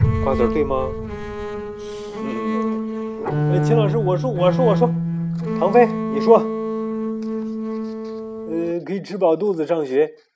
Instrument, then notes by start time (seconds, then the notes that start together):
double bass
0.01 A3
1.08 G#3
2.16 A3
3.28 D3
4.36 E3
5.45 A3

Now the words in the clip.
瓜子儿对吗？嗯，呃，秦老师，我说，我说，我说，唐飞，你说，呃，可以吃饱肚子上学。